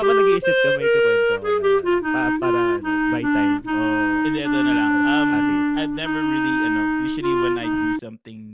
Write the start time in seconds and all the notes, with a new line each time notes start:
0.01 G4
0.42 C5
0.80 A#4
1.41 G#4
1.61 G4
1.82 F4
2.01 D#4
2.39 F4
2.81 D#4
3.19 D4
3.64 D#4
4.41 D4
6.02 D#4
7.20 F4
7.59 D#4